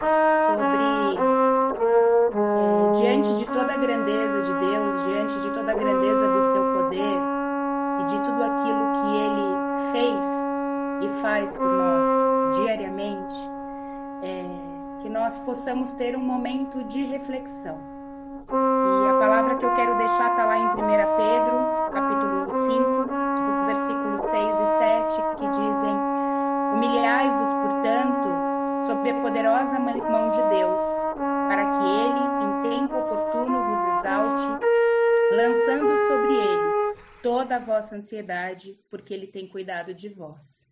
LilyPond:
\new Staff \with { instrumentName = "trombone" } { \time 4/4 \tempo 4 = 52 dis'8 cis'8 c'8 ais8 gis4 cis'4~ | cis'4 c'4 cis'2~ | cis'2 c'4 cis'4~ | cis'1 |
c'4 f'4 dis'4 cis'8 c'8 | cis'4 dis'4 cis'2~ | cis'2 dis'4 cis'4~ | cis'8 dis'8 f'8 cis'8 ais'4 gis'4 | }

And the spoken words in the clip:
sobre, é, diante de toda a grandeza de Deus, diante de toda a grandeza do seu poder e de tudo aquilo que ele fez e faz por nós diariamente, é, que nós possamos ter um momento de reflexão. E a palavra que eu quero deixar está lá em 1 Pedro, capítulo 5, os versículos 6 e 7, que dizem: Humilhai-vos, portanto, sob a poderosa mão de Deus, para que ele, em tempo oportuno, vos exalte, lançando sobre ele toda a vossa ansiedade, porque ele tem cuidado de vós.